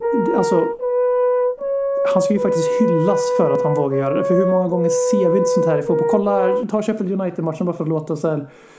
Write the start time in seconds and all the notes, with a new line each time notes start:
0.00 A#4
0.79 B4
1.58 C#5
2.35 B4
3.89 C#5
4.69 B4
5.84 A#4
6.24 B4